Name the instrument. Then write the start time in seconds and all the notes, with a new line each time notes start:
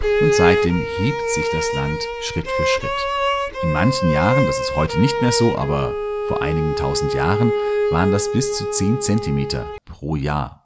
violin
0.02 G#4
0.68 A#4
2.45 C5
2.80 C#5
3.53 C5
4.87 A#4
5.60 G#4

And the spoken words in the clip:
und seitdem hebt sich das Land Schritt für Schritt. In manchen Jahren, das ist heute nicht mehr so, aber vor einigen tausend Jahren waren das bis zu zehn Zentimeter pro Jahr.